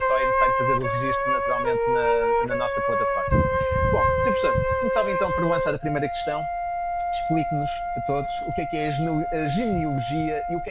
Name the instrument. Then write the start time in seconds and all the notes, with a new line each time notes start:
flute
0.00 C5
0.82 C#5
1.64 A#4
2.49 C#5
3.30 C5
5.75 F5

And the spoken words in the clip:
só é necessário fazer o registro naturalmente na, na nossa plataforma. Bom, Sr. Começava então por lançar a primeira questão. Explique-nos a todos o que é que é a genealogia e o que